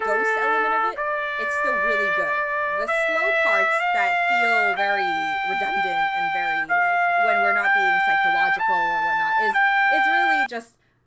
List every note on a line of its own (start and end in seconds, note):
0.00 0.94 A4
0.97 2.87 D5
2.87 3.79 E5
3.79 4.74 F5
4.76 6.67 G5
6.68 7.63 F5
7.63 8.58 G5
8.58 9.54 A5
9.54 10.46 G5